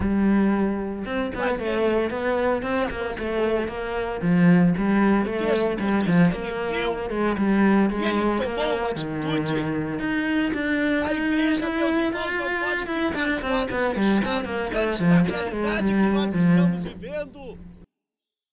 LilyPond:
\new Staff \with { instrumentName = "cello" } { \time 4/4 \tempo 4 = 114 g2 c'8 b8 a4 | b4 c'8 ais8 a4 ais4 | f4 g4 a4 g8 f8 | ais4. gis8 g4 gis4 |
ais4 dis2 dis'4 | d'4 dis'4 e'4 f'4~ | f'8 e'8 d'8 c'8 b8 g8 c'8 ais8 | a8 f8 ais8 gis8 g4 f4 | }